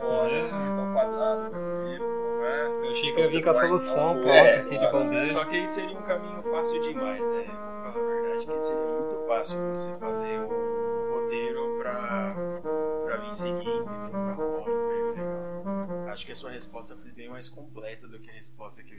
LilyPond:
\new Staff \with { instrumentName = "bassoon" } { \time 4/4 \tempo 4 = 119 ais4 g4 a4 f4 | ais2~ ais8. c'4~ c'16~ | c'4.~ c'16 d'4 dis'4 gis16~ | gis8. ais4 c'8 ais8 gis4 ais16~ |
ais8. dis2 f4 a16~ | a8. ais2~ ais8. gis8 | g8 f8 dis4 gis8 f8 ais8 gis8 | g8 dis8 ais4 f4 g8 f8 | }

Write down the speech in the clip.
Olha, é. x ao quadrado menos y, né? Eu achei que eu ia vir com a solução pronta é, aqui de bandeira. Só que aí seria um caminho fácil demais, né? falar a verdade, que seria muito fácil você fazer um roteiro para para vir seguir, entendeu? Para arrumar um emprego legal. Acho que a sua resposta foi bem mais completa do que a resposta que eu